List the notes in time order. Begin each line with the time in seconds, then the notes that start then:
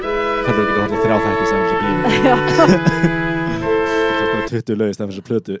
0.00 G#3 E4 B4 E5
0.43 D5
0.90 A3 A4 C#5
1.81 D3 F#4 B4
2.67 E3 E4 G#4
3.60 A3 A4 C5